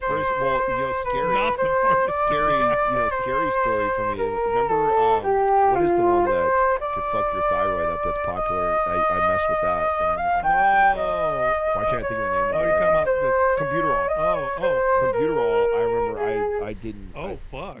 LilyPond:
\new Staff \with { instrumentName = "flute" } { \time 4/4 \tempo 4 = 115 c''2 b'4 c''4 | d''2 c''2 | ais'4 a'4 g'4 f'4 | c''4 d''2. |
dis''2.~ dis''8 f''8 | g''4 dis''2 cis''4 | dis''4 c''4 cis''4 dis''8 cis''8 | c''4 ais'2 gis'4 | }